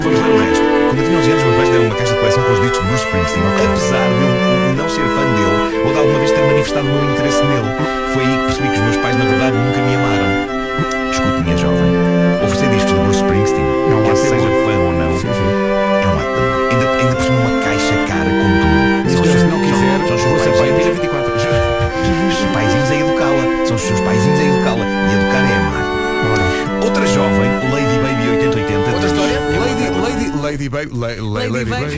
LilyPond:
<<
  \new Staff \with { instrumentName = "violin" } { \time 4/4 \tempo 4 = 63 a'4 e''4 d''8 e''4. | d''4 e''4 c''4 d''4 | e''4 g''4 f''4 e''4 | d''2 c''2 |
d''4 e''4 f''4 g''4 | a''2 g''2~ | g''4 a''4 g''4 fis''4 | e''2 fis''2 | }
  \new Staff \with { instrumentName = "violin" } { \time 4/4 e'4 a'4 b'4 c''4~ | c''4 b'4 a'4 g'4~ | g'1 | a'4 g'2. |
b'4 c''2 ais'4 | a'8 ais'8 c''4 d''4 c''4~ | c''2 b'4 fis'4 | b'4 a'2. | }
  \new Staff \with { instrumentName = "viola" } { \time 4/4 c'8 d'8 e'8 f'8 g'4 a'4~ | a'4 e'2 d'4 | c'4 d'8 c'8 d'4 c'4~ | c'4 b4 e'2 |
g'2 c'8 d'8 e'4 | f'2. e'8 d'8 | e'4 a4 d'2~ | d'4 cis'4 d'4 cis'4 | }
  \new Staff \with { instrumentName = "cello" } { \time 4/4 a8 b8 c'4 b4 a8 g8 | fis4 gis4 a4 b4 | c'4 b2 c'4 | f4 g4 c2 |
g4 c'4 a4 g4 | f8 g8 a4 ais4 c'4~ | c'4 fis4 g4 a4 | g4 a4 d2 | }
>>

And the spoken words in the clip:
Vamos ler o resto. Quando eu tinha 11 anos, os meus pais deram uma caixa de coleção com os discos de Bruce Springsteen. Ok. Apesar de eu não ser fã dele ou de alguma vez ter manifestado o meu interesse nele. Foi aí que percebi que os meus pais, na verdade, nunca me amaram. Escute, minha jovem. Oferecer discos de Bruce Springsteen, É um quer seja fã ou não, Sim, sim. É um ato de amor. Ainda, ainda por cima uma caixa cara com tudo. São seus- se não são- quiser, são seus Rua Sampaio Pina 24. Os paizinhos a educá-la. São os seus paizinhos a educá-la. E educar é amar. Ora. Outra jovem, Lady Baby 8080 Outra diz- história? É Lady, outra, é outra. Lady, Lady Baby. La- la- Lady Lady Baby.